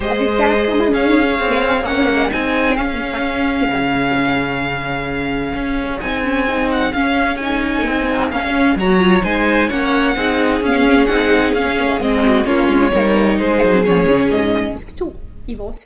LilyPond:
<<
  \new Staff \with { instrumentName = "violin" } { \time 4/4 \tempo 4 = 130 dis''2 f''2 | fis''4 gis''4 f''2~ | f''1~ | f''4 gis''4. fis''8 f''4 |
gis''2 f''4 ais''4 | gis''4 fis''2 f''4 | fis''4 f''4 dis''4 cis''4~ | cis''4 c''4 cis''4 dis''4 | }
  \new Staff \with { instrumentName = "violin" } { \time 4/4 c''2 cis''2~ | cis''4 gis'2.~ | gis'1~ | gis'1~ |
gis'2. cis''4 | c''4 cis''4 gis'2~ | gis'2~ gis'8 fis'8 f'4 | ais'4 gis'2. | }
  \new Staff \with { instrumentName = "viola" } { \time 4/4 gis'1 | cis'4 dis'4 cis'2~ | cis'1~ | cis'4 dis'8 cis'8 dis'4 cis'4 |
dis'2 cis'4 fis'8 f'8 | dis'4 cis'4 dis'4 cis'4 | dis'4 cis'4 c'4 cis'4 | dis'2 cis'2 | }
  \new Staff \with { instrumentName = "cello" } { \time 4/4 gis2 cis'4 c'4 | ais4 c'4 cis'2 | cis1 | cis'4 c'2 cis'4~ |
cis'4 c'4 cis'4 fis4 | gis4 ais4 c'4 cis'4 | c'4 cis'4 gis4 ais8 gis8 | g4 gis8 fis8 f8 cis8 gis,4 | }
>>